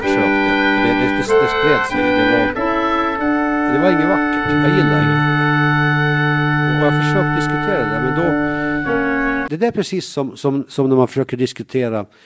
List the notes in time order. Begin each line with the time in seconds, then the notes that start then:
0.00 G3 D4 B4 G5
1.26 A3 A4 C5 F#5
1.89 B3 D4 B4 G5
2.55 C#4 E4 A4 E5
3.16 D4 F#5
4.45 D3
8.22 D4
8.84 A#3 C#4 C#5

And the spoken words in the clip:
försökte och det, det, det, det spred sig ju. Det var, det var inget vackert. Jag gillar mm. inga där. Och jag försökt diskutera det där, men då... Det där är precis som, som, som när man försöker diskutera